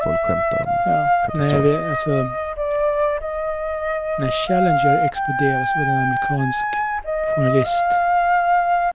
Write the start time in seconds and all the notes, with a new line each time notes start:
0.00 E5
0.65 F5
1.28 D#5
2.56 D5
3.20 D#5
4.46 F5
5.14 G5
6.37 G#5
7.04 D#5
7.64 F5